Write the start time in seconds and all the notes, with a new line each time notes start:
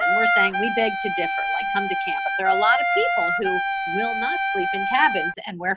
0.00 F5
0.53 G5
2.44 F5
3.43 G5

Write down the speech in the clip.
And we're saying, we beg to differ, like come to camp. But there are a lot of people who will not sleep in cabins and wear